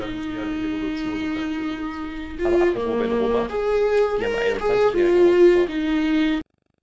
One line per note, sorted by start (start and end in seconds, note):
0.00 2.38 D#4
2.38 2.75 F4
2.75 3.48 A#3
3.49 4.20 G#4
4.20 4.57 A#4
4.59 4.94 G#4
4.94 5.67 F4
5.68 6.41 D#4